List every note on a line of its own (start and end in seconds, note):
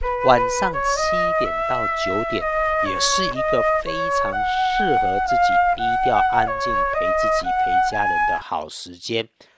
0.01 0.73 B4
0.73 0.96 C#5
0.96 1.44 D#5
1.44 2.40 E5
2.40 2.85 D#5
2.85 3.33 C#5
3.34 3.82 D#5
3.85 4.32 C#5
4.32 5.27 F#5
5.27 5.75 F5
5.77 6.47 F#5
6.47 6.94 C#5
6.94 7.42 D#5
7.43 7.91 F#5
7.91 8.39 G#5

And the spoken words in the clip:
晚上七点到九点，也是一个非常适合自己低调、安静陪自己、陪家人的好时间。